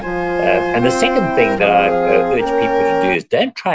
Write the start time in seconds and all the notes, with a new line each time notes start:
0.00 F3 F4 C5 G#5
0.80 C4 G5
1.19 E4
1.39 A#4
1.57 F3 C4 G#4 F5
2.37 A#3 C#4 A#4 G5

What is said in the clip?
Uh, and the second thing that I uh, urge people to do is don't try